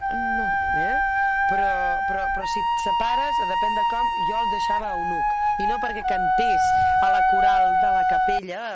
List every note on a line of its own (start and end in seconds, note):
0.00 2.40 G5
2.40 4.80 A#5
4.82 6.02 G#5
6.02 8.39 F#5